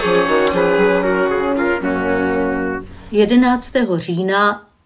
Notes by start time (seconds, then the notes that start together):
0.00 F3 C#4 G#4 C#5
0.27 D#3 F#4
0.52 F3 G#4 B4
0.76 F#3
1.02 F#4 A#4
1.29 C#3 G#4
1.56 F4 A#4
1.79 F#2 A#3 C#4 F#4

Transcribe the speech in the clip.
Jedenáctého října